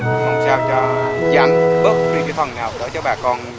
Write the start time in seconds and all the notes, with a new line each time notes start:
0.00 B2 D#4 A4 F#5
0.58 G#4 E5
1.16 E3 B3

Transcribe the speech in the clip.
mong sao cho giảm bớt đi cái phần nào để cho bà con